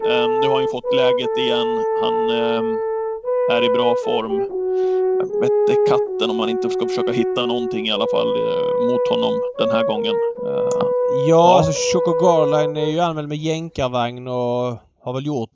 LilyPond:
\new Staff \with { instrumentName = "horn" } { \time 4/4 \tempo 4 = 148 a'2 b'4 a'4~ | a'1 | b'2 a'8 g'8 fis'4~ | fis'4 gis'2 fis'4~ |
fis'2.~ fis'8 b'8~ | b'2.~ b'8 cis''8~ | cis''8 ais'4 b'2~ b'8~ | b'8 cis''8 b'2~ b'8 ais'8 | }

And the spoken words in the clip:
Eh, nu har han ju fått läget igen. Han eh, är i bra form. Vette katten om man inte ska försöka hitta någonting i alla fall uh, mot honom den här gången. Uh, ja, ja, alltså Choco Garline är ju anmäld med jänkarvagn och har väl gjort